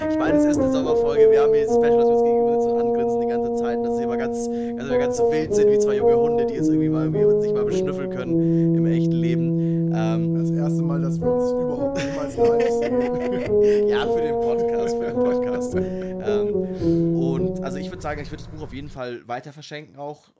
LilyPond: \new Staff \with { instrumentName = "tuba" } { \time 4/4 \tempo 4 = 107 dis'8 d'8 c'8 ais8 a4 ais4~ | ais1~ | ais8. b8 ais8 gis4 ais4 dis16~ | dis8. gis4 fis4 e4~ e16~ |
e1 | b4 cis'4 ais4 b4 | gis4 ais2 b4 | fis4 gis8 fis8 e4 fis4 | }